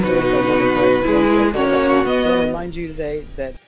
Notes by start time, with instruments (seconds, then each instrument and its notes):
0.00 cello B2, viola D#4, violin F#4 B4
1.02 cello G#3, viola E4, violin G#4
1.54 cello A#3, viola C#4, violin F#4 C#5
2.04 cello B3, viola B3, violin D#5